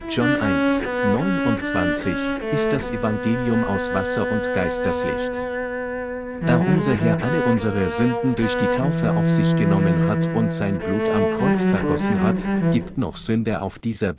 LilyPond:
\new Staff \with { instrumentName = "cello" } { \time 4/4 \tempo 4 = 150 e'8 d'8 cis'4 b4 cis'4 | d'4 cis'4 a4 b4~ | b1~ | b1 |
e8 fis8 gis8 e8 b4 ais4~ | ais4 b4 e2~ | e2. a4~ | a8 g8 fis8 d8 g8 fis8 g8 e8 | }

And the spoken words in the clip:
John 1, 29, ist das Evangelium aus Wasser und Geist das Licht. Da unser Herr alle unsere Sünden durch die Taufe auf sich genommen hat und sein Blut am Kreuz vergossen hat, gibt noch Sünde auf dieser